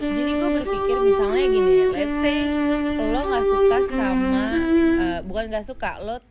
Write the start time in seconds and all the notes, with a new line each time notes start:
0.00 D4
0.65 G4
1.29 F#4
1.94 D4
3.23 G4
3.90 C4
4.51 E4